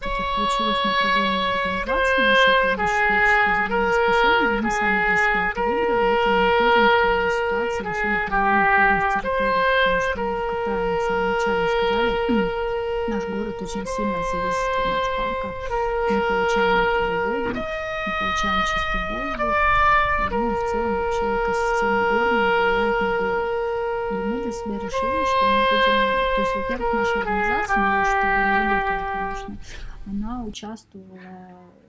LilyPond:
\new Staff \with { instrumentName = "oboe" } { \time 4/4 \tempo 4 = 65 cis''2 c''4 gis'4 | ais'4 gis'4 ais'2~ | ais'8 gis'8 g'4 c''4 ais'4~ | ais'2. c''4~ |
c''4 ais'2 dis''4~ | dis''4 d''4 ais'2~ | ais'2. c''4~ | c''4 ais'8 gis'8 g'2 | }